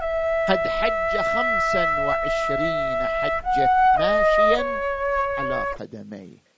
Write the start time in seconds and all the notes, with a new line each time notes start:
0.00 E5
3.42 F#5
3.97 D#5
4.57 C#5